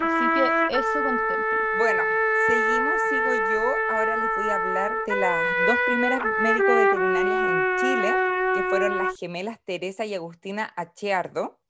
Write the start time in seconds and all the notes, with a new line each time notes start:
0.00 E4
0.73 A4
5.09 B4
6.23 A4
6.58 G4
6.94 F#4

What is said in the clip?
Así que eso con Temple. Bueno, seguimos, sigo yo. Ahora les voy a hablar de las dos primeras médicos veterinarias en Chile, que fueron las gemelas Teresa y Agustina Acheardo.